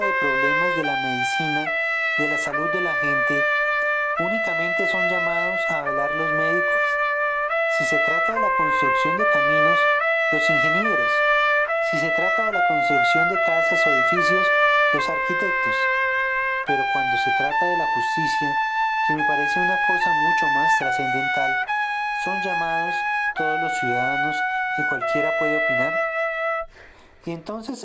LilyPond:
\new Staff \with { instrumentName = "trumpet" } { \time 4/4 \tempo 4 = 72 c''4 g''4 e''4 d''4~ | d''4 e''2 d''4~ | d''4 e''4 c''4 d''4 | e''4 d''4 e''4 f''4 |
e''4 d''4 c''2 | g''4 a''2 gis''4 | a''4 fis''4 gis''2 | fis''2 e''2 | }